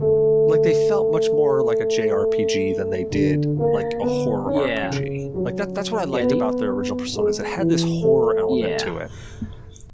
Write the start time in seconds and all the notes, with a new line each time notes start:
0.00 A3
3.12 D3
3.59 A#3
4.01 B3
4.45 C#4
4.89 C#3
5.34 F#3
6.20 B3
7.16 G#3
7.58 E3
8.01 A3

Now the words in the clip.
like they felt much more like a JRPG than they did like a horror Yeah. RPG. Like that that's what I liked the- about the original personas. It had this horror element Yeah. to it.